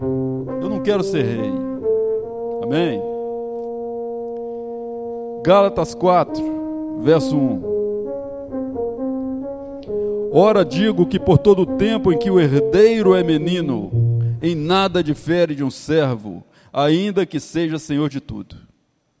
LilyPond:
\new Staff \with { instrumentName = "tuba" } { \time 4/4 \tempo 4 = 134 c4 c'4 g4 c'4 | a4 ais2.~ | ais1~ | ais2 dis'2 |
c'4 gis4 cis'4 c'8 ais8 | c'4 cis'4 gis4 ais4 | c'4 cis'4 c'4 ais4 | a4 ais4 f4 ais,4 | }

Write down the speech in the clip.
Eu não quero ser rei. Amém? Gálatas 4, verso 1. Ora, digo que por todo o tempo em que o herdeiro é menino, em nada difere de um servo, ainda que seja senhor de tudo.